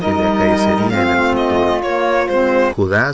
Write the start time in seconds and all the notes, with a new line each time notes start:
0.00 G3 D#4 A#4 D#5
0.89 A3 C4 F4 F5
1.36 D#5
1.82 A#3 C#5
2.27 G#3 C4 C5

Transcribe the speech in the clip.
que le acaecería en el futuro. Judá